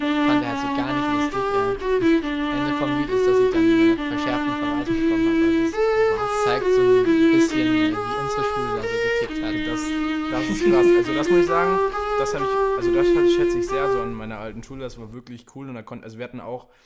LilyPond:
\new Staff \with { instrumentName = "viola" } { \time 4/4 \tempo 4 = 136 d'4 cis'4 d'4 g'4 | fis'8 e'8 d'2 fis'4 | e'4 d'2 e'4~ | e'4 a'4 gis'4 fis'4 |
e'4 dis'4 gis'2 | ais'4 dis'2. | f'4 dis'8 f'8 g'4 gis'4 | g'4 f'2 g'4 | }